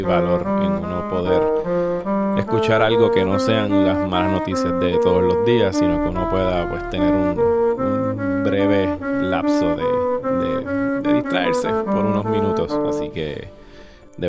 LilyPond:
\new Staff \with { instrumentName = "bassoon" } { \time 4/4 \tempo 4 = 147 f4 g4 gis4 dis4 | f4 g4 a4 ais4 | c'4 d'4 dis'4 c'4 | ais2 d'4 e'4 |
f'4 d'4 ais4 c'4 | cis'4 d'4 cis'4 d'4 | b4 c'4 cis'4 d'8 cis'8 | b8 a8 g4 a4 d4 | }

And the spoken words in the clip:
valor en uno poder escuchar algo que no sean las malas noticias de todos los días, sino que uno pueda pues tener un, breve lapso de, de, distraerse por unos minutos. Así que de